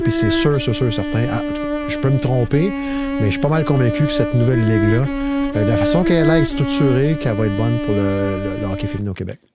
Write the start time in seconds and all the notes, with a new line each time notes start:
0.00 E4
0.51 D4
2.50 C#4
3.53 D4
4.51 E4
5.04 C#4
5.53 D4
6.02 E4
6.50 C#4
7.01 D4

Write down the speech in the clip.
Puis c'est sûr, sûr, sûr, certain. Ah, je peux me tromper, mais je suis pas mal convaincu que cette nouvelle ligue-là, euh, de la façon qu'elle été structurée, qu'elle va être bonne pour le, le, hockey féminin au Québec.